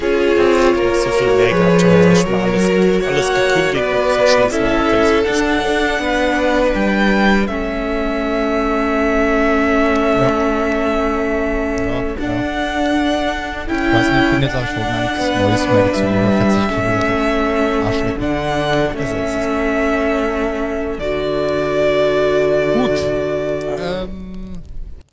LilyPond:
<<
  \new Staff \with { instrumentName = "violin" } { \time 4/4 \tempo 4 = 80 cis''1 | fis''4 d''4 e''4 fis''4~ | fis''4 g''4 e''2~ | e''1~ |
e''16 fis''2 g''4 fis''8.~ | fis''4~ fis''16 e''2~ e''8.~ | e''16 fis''4 e''2~ e''8. | d''1 | }
  \new Staff \with { instrumentName = "violin" } { \time 4/4 gis'4 ais'4 b'4 ais'4 | cis''4 b'4 a'2 | b'2 a'2~ | a'1~ |
a'1~ | a'16 b'2 a'4.~ a'16~ | a'1~ | a'1 | }
  \new Staff \with { instrumentName = "viola" } { \time 4/4 f'4. fis'8 gis'4 fis'4~ | fis'2 e'4 d'4~ | d'2 cis'2~ | cis'1~ |
cis'16 d'2 e'4 d'8.~ | d'2~ d'16 cis'4.~ cis'16~ | cis'16 d'4 cis'2~ cis'8. | fis'1 | }
  \new Staff \with { instrumentName = "cello" } { \time 4/4 cis'8 c'8 ais4 f4 fis4 | ais4 b4 cis'4 d'4 | b4 g4 a2~ | a1~ |
a16 d'2 cis'4 d'8.~ | d'16 b4 g4 a4.~ a16~ | a16 d4 a2~ a8. | d1 | }
>>